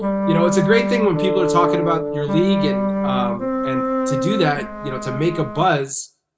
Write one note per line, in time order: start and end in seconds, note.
0.00 1.12 G3
1.12 2.25 D3
2.26 3.38 G3
3.38 4.51 C4
4.56 5.64 G#3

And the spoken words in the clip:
you know, it's a great thing when people are talking about your league and um and to do that, you know, to make a buzz